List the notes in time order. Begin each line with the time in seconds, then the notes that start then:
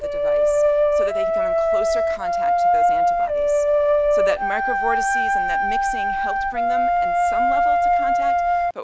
0.00 D5
1.08 E5
2.18 F5
3.27 D5
4.35 G5
6.53 F5